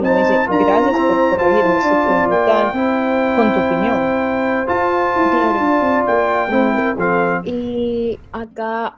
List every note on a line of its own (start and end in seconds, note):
0.00 0.45 C4
0.00 0.46 D#4
0.00 0.46 C5
0.00 0.49 A5
0.46 0.89 D4
0.46 0.91 F4
0.46 0.91 A#4
0.46 1.38 A#5
0.89 1.35 E4
0.89 1.84 C5
0.96 1.37 C4
1.37 2.74 F4
1.37 1.61 F4
1.37 2.29 A5
1.61 1.82 E4
1.82 2.05 D4
1.82 2.74 D5
2.07 2.29 C4
2.29 2.72 A#3
2.29 4.68 G5
2.72 4.66 C4
2.72 4.66 E4
2.72 5.59 C5
4.66 6.48 F4
4.66 5.14 F4
4.66 6.04 A5
5.15 5.58 E4
5.58 5.80 D4
5.58 6.51 D5
5.80 6.03 C4
6.06 6.51 A#3
6.06 6.97 G5
6.51 6.96 C4
6.51 6.96 E4
6.51 6.74 C5
6.74 6.95 A#4
6.95 7.42 F3
6.95 7.44 C4
6.95 7.41 A4
6.95 7.44 F5